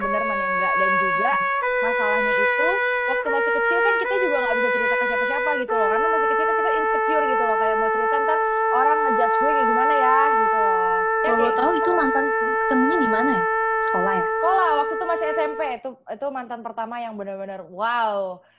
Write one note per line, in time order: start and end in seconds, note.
0.00 1.62 C#5
1.62 3.24 B4
3.25 4.04 A#4
4.04 5.66 B4
5.69 15.79 A4